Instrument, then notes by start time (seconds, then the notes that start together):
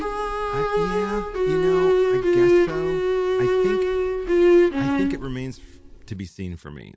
viola
0.00 G#4
1.34 F#4
2.22 F4
2.69 F#4
4.27 F4
4.71 C#4